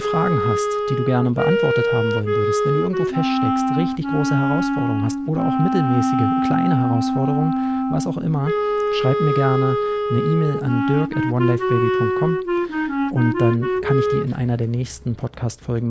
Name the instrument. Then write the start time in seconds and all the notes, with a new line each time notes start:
clarinet
0.00 G#4
1.35 A#4
2.23 G#4
2.90 F#4
3.10 C4
4.00 C#4
5.32 C4
8.43 G#4
10.63 C#4
11.08 D#4
11.37 F4
11.57 F#4
12.44 F4
12.68 D#4
12.88 C#4
13.13 D#4
13.33 F4
13.59 F#4
13.81 G#4